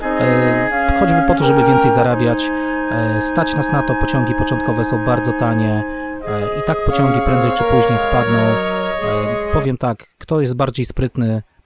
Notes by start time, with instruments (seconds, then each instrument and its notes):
0.00 bassoon C4, clarinet D#4, oboe G#4, flute D#5
0.69 bassoon C#4, clarinet C#4, flute F5
1.39 bassoon A#3, oboe A#4, flute G5
2.06 bassoon G#3, clarinet D#4, oboe C5, flute G#5
6.20 clarinet G#4, flute D#5
6.87 bassoon C#4, oboe C#5, flute F5
7.24 bassoon C4
7.57 bassoon A#3, clarinet A#4
7.92 bassoon G#3
8.25 bassoon F#3, flute D#5
8.98 bassoon G#3, clarinet G#4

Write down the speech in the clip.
e, choćby po to, żeby więcej zarabiać. E, stać nas na to, pociągi początkowe są bardzo tanie e, i tak pociągi prędzej czy później spadną. E, powiem tak, kto jest bardziej sprytny,